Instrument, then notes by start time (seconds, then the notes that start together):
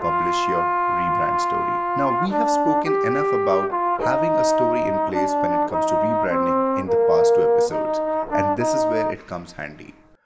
trombone
0.00 F4
2.29 D4
2.85 G4
3.71 F4
4.01 D#4
5.12 D4
5.71 D#4
6.29 C4
6.85 A#3
7.69 D#4
8.30 D4
8.58 D#4